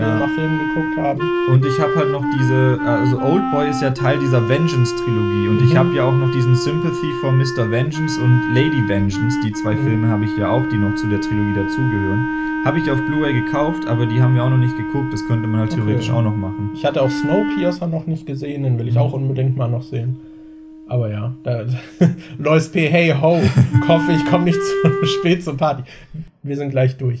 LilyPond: \new Staff \with { instrumentName = "clarinet" } { \time 4/4 \tempo 4 = 76 dis'4. f'8 g'8. d'16 dis'8 d'8 | c'4 f'2.~ | f'2 dis'4. d'8 | dis'1~ |
dis'1~ | dis'4. d'4 dis'4.~ | dis'1~ | dis'2 d'4 g'4 | }